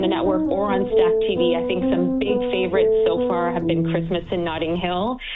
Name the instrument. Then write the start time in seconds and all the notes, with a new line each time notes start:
tuba
0.00 E4
0.24 D#4
0.45 C#4
0.67 B3
0.90 A3
1.35 B3
1.80 C4
2.27 B3
2.73 A3
3.15 B3
3.61 E3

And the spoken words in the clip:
the network or on Stack TV. I think some big favorites so far have been Christmas in Notting Hill